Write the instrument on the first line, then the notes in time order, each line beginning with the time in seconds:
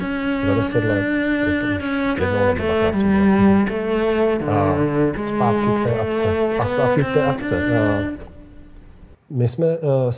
cello
0.00 C#4
0.70 D4
1.80 C#4
2.19 B3
2.58 A3
2.93 G3
3.68 A3
4.40 D3
5.16 G#3
5.88 A3
6.62 B3
7.01 C4
7.41 D4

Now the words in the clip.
za deset let je to už jednou nebo dvakrát předělané. Hmm. A zpátky k té akce. A zpátky k té akce. My jsme eh,